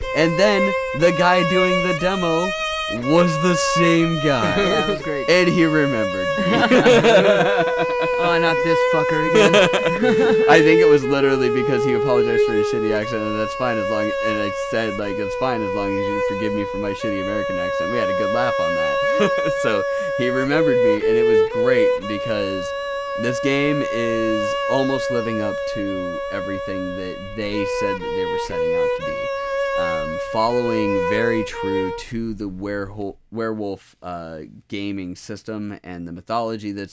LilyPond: \new Staff \with { instrumentName = "violin" } { \time 4/4 \tempo 4 = 60 c''4 cis''4 dis''4 cis''4 | dis''4 cis''2 b'4~ | b'2 a'4 gis'4~ | gis'4 cis''2 b'4~ |
b'4 cis''2.~ | cis''8 b'8 a'8 b'8 cis''2~ | cis''2.~ cis''8 b'8 | ais'8 b'8 cis''4. b'4 ais'8 | }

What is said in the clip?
And then the guy doing the demo was the same guy, Yeah, it was great. and he remembered me. Oh, not this fucker again. I think it was literally because he apologized for his shitty accent, and that's fine as long. And I said like it's fine as long as you forgive me for my shitty American accent. We had a good laugh on that, so he remembered me, and it was great because this game is almost living up to everything that they said that they were setting out to be. Um, following very true to the werewolf, werewolf uh, gaming system and the mythology that's